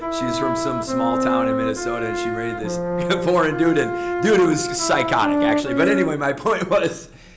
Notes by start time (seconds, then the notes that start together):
0.00 E4
0.86 C4
1.75 F4
2.62 F3
3.48 F4
4.78 E4
5.21 D4
5.63 C#4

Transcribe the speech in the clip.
She was from some small town in Minnesota and she married this foreign dude. And dude, it was psychotic actually. But anyway, my point was,